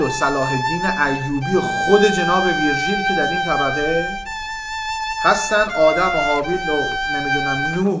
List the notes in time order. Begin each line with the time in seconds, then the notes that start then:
0.00 A5
1.41 G5
4.25 A5
5.69 F5
6.43 G5